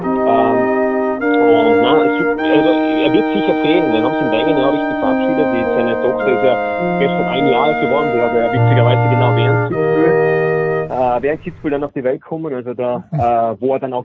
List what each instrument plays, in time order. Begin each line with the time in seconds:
0.00 tuba C4, trombone D#4, horn G4, trumpet D#5
1.18 trombone A#3, tuba D4, horn A#4, trumpet F5
2.36 tuba D#4, trombone D#4, trumpet G5
4.43 tuba D4
5.01 tuba C4, horn C5
5.61 tuba A#3
6.18 tuba G#3, trumpet F5
6.78 tuba F3
7.37 tuba A#3, horn A#4
8.53 tuba A#2, trombone D4
9.14 horn G#4
9.70 tuba D#3, trombone A#3, horn G4, trumpet D#5